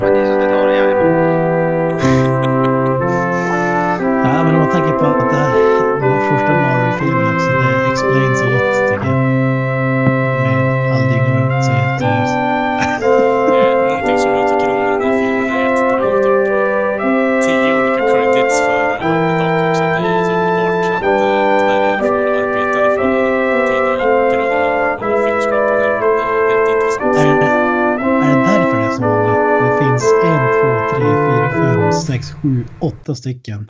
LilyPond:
<<
  \new Staff \with { instrumentName = "trumpet" } { \time 4/4 \tempo 4 = 60 g'2. a'4 | g'4 a'4 b'4 c''4 | d''4 e''2~ e''8 f''8 | g''4 f''2 e''4 |
d''4 e''4 f''4 g''4 | a''4 g''4 d''4 e''4 | f''4 e''8 d''8 c''4 d''4 | e''4 d''4 c''4 b'4 | }
  \new Staff \with { instrumentName = "horn" } { \time 4/4 d'4 e'2 f'4 | e'4. fis'8 g'2~ | g'1~ | g'4 c''4 g'4. c''8~ |
c''8 b'8 c''2 ais'4 | a'4 b'4 d''4 c''4~ | c''4 b'4 a'4 g'8 f'8 | e'4 gis'4 a'4. gis'8 | }
  \new Staff \with { instrumentName = "trombone" } { \time 4/4 b2 c'4. d'8 | e'8 c'4. d'4 c'4~ | c'8 b8 c'2. | d'4 c'4 d'4 e'8 f'8 |
g'2 c'8 d'8 e'4~ | e'4 d'4 g'2 | c'8 d'8 e'2 d'4 | c'4 d'4 e'4 f'8 e'16 d'16 | }
  \new Staff \with { instrumentName = "tuba" } { \time 4/4 g4 e4 c4 f4 | c'4 b8 a8 g8 f8 e8 c8 | g4 c2. | b4 a4 b4 c'4 |
g4 c'4 a4 e4 | f4 g4 b4 c'8 b8 | a4 gis4 a4 b4 | c'4 b4 a4 d8 e8 | }
>>